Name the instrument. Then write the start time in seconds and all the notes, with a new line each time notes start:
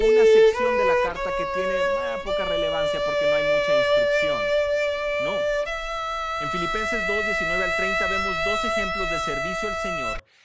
violin
0.00 A4
0.54 B4
1.15 C#5
2.25 D5
5.65 E5